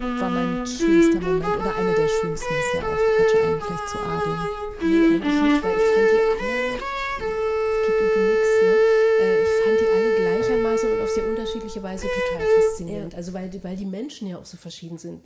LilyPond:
\new Staff \with { instrumentName = "viola" } { \time 4/4 \tempo 4 = 150 b2 e'4 fis'8 gis'8 | a'2 b'4 a'4~ | a'4 gis'2. | e'4 d'4 a'2 |
b'4 cis''4 a'2~ | a'1~ | a'1~ | a'2 b'4 a'4 | }